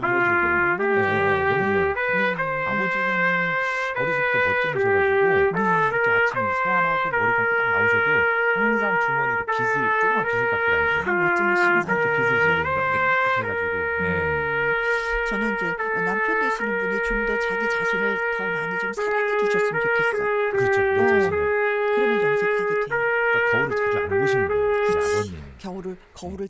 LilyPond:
\new Staff \with { instrumentName = "trumpet" } { \time 4/4 \tempo 4 = 76 f'4 g'4. b'8 c''4~ | c''4 b'4 g'4 a'8 ais'8 | c''4 ais'2. | a'4 ais'4 f'4 ais'4 |
c''4 ais'2. | a'4 ais'2. | gis'4 ais'8 gis'8 g'4 gis'4~ | gis'4 ais'4 gis'8 g'8 gis'4 | }